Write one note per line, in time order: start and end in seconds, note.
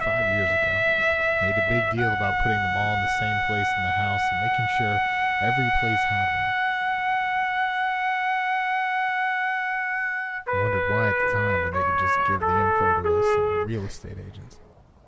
0.00 1.96 E5
1.97 10.45 F#5
10.46 11.72 B4
11.72 12.38 C#5
12.41 13.04 A4
13.04 13.69 G#4